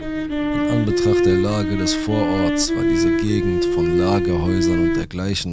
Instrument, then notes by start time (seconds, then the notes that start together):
viola
0.00 D#4
0.29 D4
0.87 F4
1.49 D#4
2.09 D4
2.67 E4
3.27 F4
4.45 E4